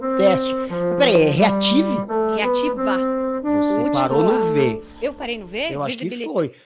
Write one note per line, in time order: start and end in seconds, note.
0.00 0.68 C4
0.69 1.37 F3
1.37 2.05 G3
2.07 2.40 A3
2.40 2.75 B3
2.75 3.42 C4
3.42 4.09 D4
4.09 4.77 A3